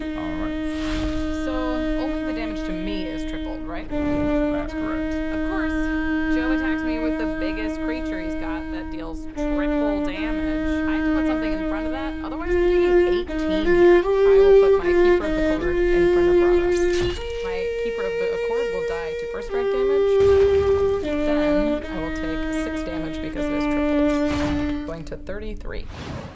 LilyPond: \new Staff \with { instrumentName = "viola" } { \time 4/4 \tempo 4 = 77 dis'1~ | dis'4 d'4 dis'2~ | dis'1 | d'4 dis'2. |
f'4 dis'8 f'8 g'4 f'8 dis'8 | f'2 ais'2~ | ais'4 g'2 d'4 | dis'2 d'2 | }